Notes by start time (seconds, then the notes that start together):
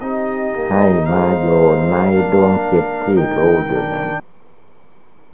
0.00 C4 D#4 G4 D#5
0.55 A#3
1.05 G#3 C5 F5
2.09 A#3 D4 A#4
3.13 D#3 D#4 G5
3.72 D4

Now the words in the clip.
ให้มาอยู่ในดวงจิตที่รู้อยู่นั้น